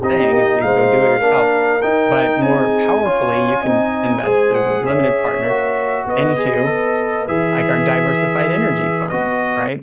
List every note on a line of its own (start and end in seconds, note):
0.00 0.30 C4
0.00 1.20 D#4
0.00 0.61 G4
0.00 0.60 D#5
0.30 0.60 A#3
0.60 1.22 G#3
0.60 1.19 C5
0.60 1.81 F5
1.19 1.82 A#3
1.19 1.81 D4
1.19 2.40 A#4
1.81 3.04 D#4
1.81 2.40 D#4
1.81 2.42 G5
2.40 3.01 C4
2.40 3.03 G#4
2.40 4.54 G#5
3.03 3.62 C#4
3.03 3.64 F4
3.03 3.61 C#5
3.61 4.23 C4
3.61 4.23 D#4
3.61 4.21 D#5
4.22 4.84 G#3
4.22 5.44 G#4
4.22 4.83 C5
4.54 4.84 F#5
4.85 5.43 C#4
4.85 6.07 C#5
4.85 6.06 E5
5.43 6.04 A#3
5.43 6.36 F#4
6.06 7.27 B3
6.06 9.68 B4
6.06 7.27 D#5
6.36 6.65 G#4
6.65 7.26 A4
7.27 9.09 E3
7.27 9.09 G#4
7.27 9.08 E5
9.08 9.68 B3
9.08 9.68 F#4
9.08 9.68 D#5